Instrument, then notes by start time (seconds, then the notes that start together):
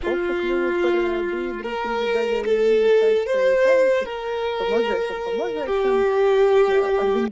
violin
0.02 F4
1.62 A#4
2.45 A4
3.26 C5
4.05 A#4
5.66 G4